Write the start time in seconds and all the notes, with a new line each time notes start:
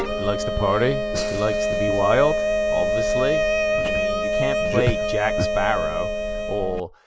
0.00 G#3 G#4 C5 D#5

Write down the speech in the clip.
He likes to party. He likes to be wild. Obviously, I mean, you can't play Jack Sparrow or